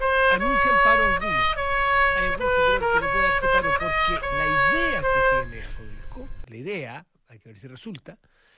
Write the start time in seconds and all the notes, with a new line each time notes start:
0.00 C5
0.39 C#5
1.20 D#5
1.56 C#5
2.39 B4
2.80 A#4
3.01 C#5
3.41 C5
3.62 C#5
3.79 D#5
4.22 C#5
5.02 C5